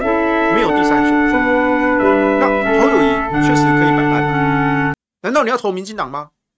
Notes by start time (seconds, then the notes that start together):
0.00 C#4 E4 A4 E5
0.66 D4 F#5
1.31 B3 B4
1.98 G3 E5
2.60 A3 C#4 A4
3.30 D3 D4 F#5
4.28 C#4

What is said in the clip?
没有第三选择，那侯友宜确实可以摆烂啊。难道你要投民进党吗？